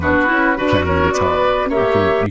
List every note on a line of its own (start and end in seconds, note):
0.00 0.31 B3
0.00 0.26 D4
0.00 0.57 F#4
0.00 0.84 B4
0.26 0.59 C#4
0.26 0.55 E4
0.55 0.86 D4
0.55 1.70 F#4
0.55 0.85 B4
0.85 1.12 C#4
0.85 1.13 A#4
0.85 1.12 C#5
1.12 1.69 B3
1.12 1.69 B4
1.12 1.69 D5
1.69 2.26 A#3
1.69 2.26 G4
1.69 2.26 C#5
1.69 2.26 E5